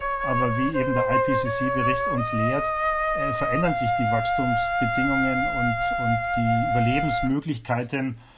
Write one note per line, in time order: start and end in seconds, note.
0.00 0.73 C#5
0.73 1.44 C5
1.44 2.17 C#5
2.17 3.63 D#5
3.63 7.29 F5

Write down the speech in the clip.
aber wie eben der IPCC-Bericht uns lehrt, äh, verändern sich die Wachstumsbedingungen und, und die Überlebensmöglichkeiten